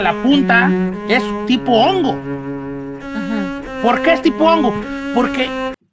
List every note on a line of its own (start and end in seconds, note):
0.00 0.30 G#3
0.32 0.93 F#3
0.93 1.50 G#3
1.50 3.01 C#3
3.01 3.61 C#4
3.66 4.23 C4
4.23 4.83 G#3
4.83 5.43 C#4
5.43 5.74 C4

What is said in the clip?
la punta es tipo hongo. Ujú. ¿Por qué es tipo hongo? Porque